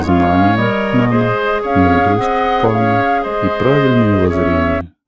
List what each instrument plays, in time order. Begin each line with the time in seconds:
0.00 bassoon G#3, clarinet F4, oboe C#5
0.06 flute F5
0.30 clarinet C#4
0.55 bassoon G3, clarinet A#4, flute D#5
1.08 bassoon G#3, clarinet G#4, oboe C5
1.61 bassoon C#4, oboe C#5, flute F5
2.15 bassoon C4, oboe D#5, flute F#5
2.67 bassoon C#4, oboe C#5, flute F5
3.22 bassoon G#3, oboe C5, flute D#5
4.28 bassoon C#4, oboe C#5, flute E5